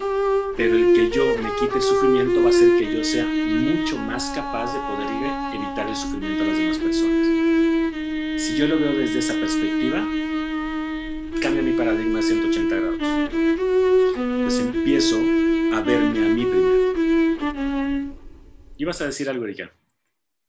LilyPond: \new Staff \with { instrumentName = "viola" } { \time 4/4 \tempo 4 = 106 g'4 f'4 ais'8 gis'8 g'4 | f'4 dis'2 cis'4~ | cis'2. dis'4 | e'2 dis'2~ |
dis'1 | e'2. d'8 e'8 | fis'4 b4 e'2 | d'8 e'8 fis'4 e'8. d'16 cis'4 | }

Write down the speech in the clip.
pero el que yo me quite el sufrimiento va a hacer que yo sea mucho más capaz de poderle evitar el sufrimiento a las demás personas. Si yo lo veo desde esa perspectiva, cambia mi paradigma de 180 grados. Entonces empiezo a verme a mí primero. ¿Ibas a decir algo, Erika?